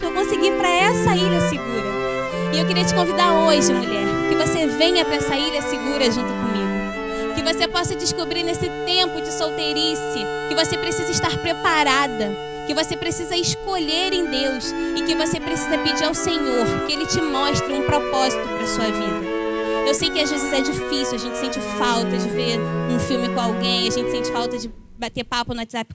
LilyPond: <<
  \new Staff \with { instrumentName = "violin" } { \time 4/4 \tempo 4 = 78 c''4. d''8 e''4 d''4~ | d''4 e''4 fis''2 | e''2 fis''2~ | fis''1~ |
fis''2~ fis''8 g''8 a''4 | g''4 e''4 fis''8 e''8 d''4 | e''4 cis''4 fis''4 dis''4~ | dis''4 cis''2 b'4 | }
  \new Staff \with { instrumentName = "violin" } { \time 4/4 g'4 a'8 b'8 c''4. a'8 | b'4 g'4 a'4 b'4~ | b'4 a'2.~ | a'1~ |
a'1 | b'4 e'4 cis''4 b'4~ | b'4 a'4 fis'2 | gis'2 fis'2 | }
  \new Staff \with { instrumentName = "viola" } { \time 4/4 e'4 f'4 g'4 a'4 | g'8 f'8 e'4 d'2~ | d'4 cis'4 d'2~ | d'1~ |
d'2. e'4 | d'4 g'4 fis'2 | e'2 cis'4 b4~ | b2 ais4 dis'4 | }
  \new Staff \with { instrumentName = "cello" } { \time 4/4 c'4 f4 c4 f4 | g4 c4 d'8 cis'8 b8 a8 | g4 a4 d2~ | d1~ |
d2 d'4 cis'4 | b4 cis'4 ais4 b8 a8 | gis4 a4 ais4 b8 ais8 | gis8 fis8 e4 fis4 b,4 | }
>>